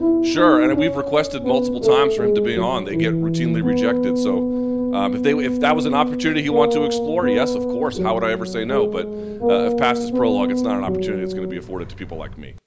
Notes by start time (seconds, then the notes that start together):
0.00 E4
0.35 D#4
0.73 C#4
1.44 B3
1.82 A3
2.17 G#3
2.55 F#3
2.91 E3
3.62 B3
6.50 A#3
7.21 B3
7.97 F#3
8.68 G#3
9.40 A#3
10.12 B3
10.86 F#3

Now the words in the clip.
Sure, and we've requested multiple times for him to be on. They get routinely rejected. So um, if they if that was an opportunity he wanted to explore, yes, of course. How would I ever say no? But uh, if past his prologue, it's not an opportunity that's going to be afforded to people like me.